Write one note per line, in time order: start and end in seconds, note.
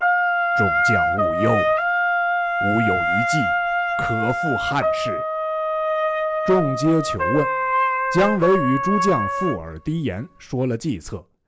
0.00 1.17 F5
1.17 1.77 D#5
1.77 4.77 F5
4.81 7.19 D#5
7.19 8.39 C5
8.40 9.60 C#5